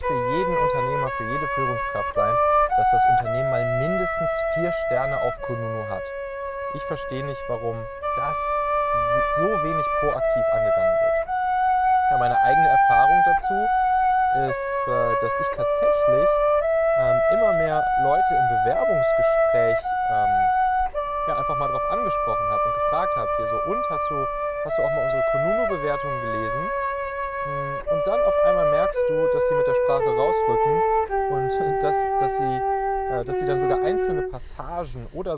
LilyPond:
\new Staff \with { instrumentName = "flute" } { \time 4/4 \tempo 4 = 56 b'4 cis''4 d''8 fis''8 e''4~ | e''4 cis''2~ cis''8 d''8~ | d''4. e''4 fis''4 g''8~ | g''8 fis''4 cis''4 d''4 e''8~ |
e''8 fis''4 e''4 fis''4 d''8~ | d''2. e''4 | cis''2 d''4 b'4 | a'4 g'2 fis'4 | }